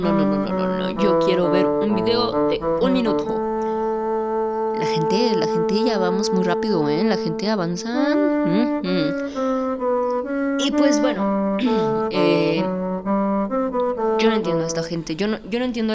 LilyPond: \new Staff \with { instrumentName = "bassoon" } { \time 4/4 \tempo 4 = 129 g4 fis4 e4 d4 | a,4 d8 e8 fis8 d8 a4~ | a1~ | a1~ |
a4 d'2 cis'4 | c'4 b4 cis'4 d'4 | g4 a4 d4 fis4 | g4 c'8 b8 a4 e4 | }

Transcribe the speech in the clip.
no, no, no, no, no, no, yo quiero ver un video de un minuto. La gente, la gente ya vamos muy rápido, ¿eh? La gente avanza. Y pues bueno, eh, yo no entiendo a esta gente. Yo no, yo no entiendo